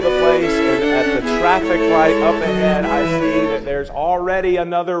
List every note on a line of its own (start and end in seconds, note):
0.00 0.41 B3
0.00 0.42 F#4
0.00 0.40 B4
0.00 0.40 D5
0.40 0.81 C#4
0.40 0.81 E4
0.40 1.20 A4
0.40 0.82 E5
0.81 1.01 D4
0.81 1.20 D4
0.81 1.22 F#5
1.01 1.21 C#4
1.20 1.41 B3
1.20 1.60 E4
1.20 1.61 G#4
1.20 1.63 E5
1.43 2.43 E4
1.61 2.01 A3
1.61 2.81 A4
1.61 2.42 C#5
2.01 2.41 G#3
2.42 2.83 F#3
2.42 2.79 F#4
2.42 2.82 D#5
2.79 3.03 G#3
2.79 3.59 E4
2.79 3.42 B4
2.79 3.20 E5
3.04 3.23 E3
3.20 3.63 A3
3.20 3.60 C#5
3.42 3.62 A4